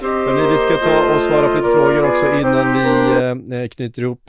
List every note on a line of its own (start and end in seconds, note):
0.00 0.38 C4
0.00 0.80 G4
0.00 1.62 C5
0.00 1.62 D#5
0.38 0.78 A#3
0.80 1.61 A3
0.80 2.39 F4
1.62 2.00 A#3
1.62 2.02 A#4
1.62 2.42 D5
2.00 2.40 B3
2.00 2.42 G#4
2.39 2.82 C4
2.39 2.79 D#4
2.39 3.21 G4
2.39 3.21 C5
2.82 3.21 A#3
2.82 3.21 D4